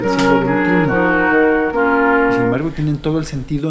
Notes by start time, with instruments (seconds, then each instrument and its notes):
0.00 bassoon F#3, clarinet C#4, flute A#4, oboe A#4
0.44 clarinet D4, oboe G#4
0.87 bassoon F3, clarinet D#4, oboe F#4
1.29 bassoon D#3
1.71 bassoon A#3, clarinet C#4, oboe F4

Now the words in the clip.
del siglo XXI. Y sin embargo tienen todo el sentido